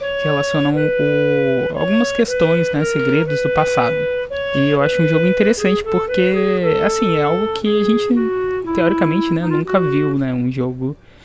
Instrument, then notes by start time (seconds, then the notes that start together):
clarinet
0.00 C#5
0.74 B4
1.74 C#5
2.27 B4
2.77 A#4
3.26 B4
4.30 C#5
4.79 B4
5.57 G#4
5.84 A4
6.08 B4
6.33 G#4
6.61 A4
7.62 G#4
8.13 F#4
8.63 E4
9.39 D#4
9.49 F4
9.64 F#4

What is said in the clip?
que relacionam o, algumas questões, né, segredos do passado. E eu acho um jogo interessante porque, assim, é algo que a gente teoricamente, né, nunca viu, né, um jogo